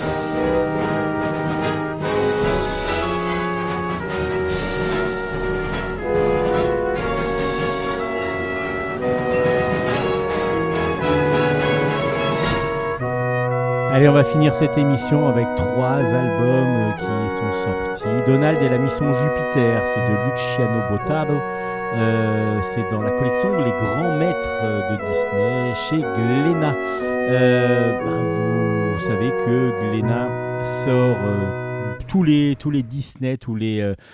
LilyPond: <<
  \new Staff \with { instrumentName = "trumpet" } { \time 4/4 \tempo 4 = 60 ais'2 b'4 cis''4 | ais'2 gis'8 fis'8 cis''4 | e''4 dis''4 cis''4 b'4 | cis''4 dis''8 e''8 fis''2 |
gis''4 fis''4 e''4 dis''4~ | dis''4 cis''2 dis''8 e''8 | fis''4 e''4 fis''8 e''8 dis''4 | cis''2 b'2 | }
  \new Staff \with { instrumentName = "horn" } { \time 4/4 g'2 gis'2 | fis'2 f'4 fis'4~ | fis'2.~ fis'8 gis'8 | ais'4 b'4 cis''4 b'4~ |
b'4 ais'4 b'2~ | b'4 ais'2 b'4 | cis''4 b'4 fis'2 | gis'4 fis'2. | }
  \new Staff \with { instrumentName = "trombone" } { \time 4/4 dis'2. cis'4~ | cis'2 b4 cis'4~ | cis'4 b4 ais4 b4 | e'4 fis'4. e'8 dis'4 |
e'8 dis'8 cis'4 gis'4 fis'4~ | fis'1~ | fis'4 b4 cis'4 b4~ | b4 ais4 dis'2 | }
  \new Staff \with { instrumentName = "tuba" } { \time 4/4 dis2 gis8 fis8 f4 | fis2 gis4 ais4~ | ais4 b4 fis8 e8 d4 | cis4 b,4 ais4 b4 |
e4 fis4 gis8 ais8 b4 | b,4 fis2 b4 | ais4 gis4 ais4 b4 | e4 fis4 b,2 | }
>>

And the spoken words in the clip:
Allez, on va finir cette émission avec trois albums euh, qui sont sortis. Donald et la mission Jupiter, c'est de Luciano Bottaro. Euh, c'est dans la collection Les Grands Maîtres euh, de Disney chez Glénat. Ben, vous savez que Glénat sort tous les tous les Disney, tous les